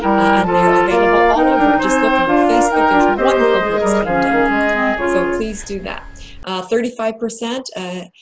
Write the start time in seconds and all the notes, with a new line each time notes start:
0.00 G3 E4 A#4 G5
0.42 F3 F4 A4 A5
0.89 A#3 D5 F5
1.34 D#4 A#4 G5
1.57 D4
1.78 C4 C5 G#5
2.04 G5
2.25 D4 F4 F5
2.50 A#4
2.69 D#4 G5
2.90 D4 F4
3.16 C4 G4 C5 D#5
3.38 A#3
3.59 G#3 G#4
3.80 G3 A#4
4.04 F3 C#4 G#4 F5
4.31 D#3
4.49 G#3 D#5
4.73 C4
4.97 C#3 F4 C#5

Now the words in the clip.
uh, and they're available all over. Just look on Facebook. There's wonderful groups being done. So please do that. 35% uh, uh,